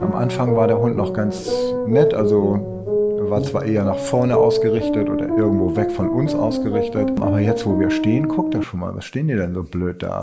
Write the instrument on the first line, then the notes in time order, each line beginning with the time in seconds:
tuba
0.00 F#3
0.46 A#3
0.95 F#3
1.46 B3
1.90 A3
2.19 G#3
2.39 F#3
2.85 G#3
3.35 C#3
3.82 C#4
4.31 A3
4.80 D4
5.28 E4
5.75 F4
6.00 E4
6.25 D4
6.48 C4
6.71 A#3
6.95 C4
7.21 D4
7.44 A#3
7.68 D#4